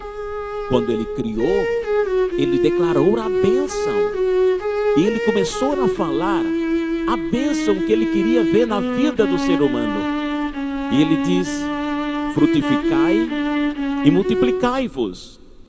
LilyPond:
\new Staff \with { instrumentName = "viola" } { \time 4/4 \tempo 4 = 131 gis'2. ais'4 | gis'8 fis'8 f'2 fis'4 | gis'4 fis'4 gis'4 ais'4 | gis'8 fis'8 e'2. |
dis'4 e'2 b4 | cis'4 d'2 cis'4~ | cis'4 d'2 e'8 d'8 | e'4 d'4 cis'4 fis'4 | }